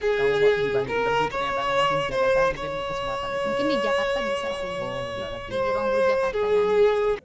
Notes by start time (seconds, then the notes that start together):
0.01 G#4
0.87 A#4
1.30 C#5
2.11 C5
2.55 C#5
5.50 C5
6.32 G#4